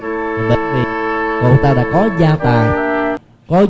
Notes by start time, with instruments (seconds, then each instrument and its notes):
0.00 bassoon A3, clarinet E4, oboe A4, flute C#5
2.38 bassoon A#3, clarinet D4, oboe G4, flute D5
2.76 flute E5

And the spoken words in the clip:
Bởi vì cậu ta đã có gia tài, có